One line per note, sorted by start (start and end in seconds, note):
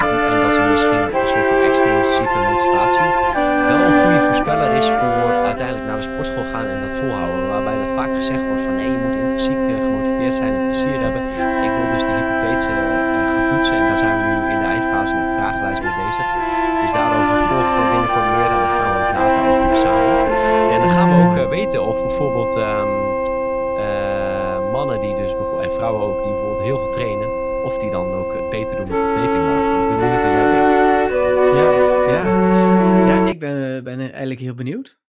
0.00 1.09 D4
0.00 1.12 A4
0.00 1.11 D5
0.00 1.10 F5
1.11 2.22 E4
1.11 2.23 G4
1.11 3.33 C5
1.11 2.24 G5
2.24 3.35 F4
2.24 3.34 F4
2.24 3.33 A5
3.33 4.45 B3
3.33 4.41 D4
3.33 5.55 D5
3.33 4.44 G5
4.41 4.99 A3
4.41 11.36 G4
4.41 5.56 F5
4.99 5.55 B3
5.55 15.81 C4
5.55 16.91 C5
5.55 11.38 E5
11.36 15.81 E4
11.36 15.82 G5
15.81 16.37 F4
15.81 19.15 F4
15.81 18.05 A5
16.39 16.94 E4
16.91 17.50 D4
16.91 19.14 D5
17.50 18.05 C4
18.05 19.14 A#3
18.05 20.29 G5
19.14 19.70 C4
19.14 20.26 E4
19.14 28.88 C5
19.74 20.25 A#3
20.25 20.81 A3
20.25 21.37 F4
20.25 21.38 A5
20.83 21.39 F3
21.37 28.89 C4
21.37 29.98 E4
21.37 29.99 G5
28.88 29.99 C#4
28.88 31.10 A4
29.99 31.09 D4
29.99 32.78 F#4
29.99 31.10 F#5
31.09 32.20 B3
31.09 32.21 B4
31.09 32.22 D5
32.21 33.32 F#3
32.21 33.32 A4
32.21 33.32 C#5
32.78 33.32 E4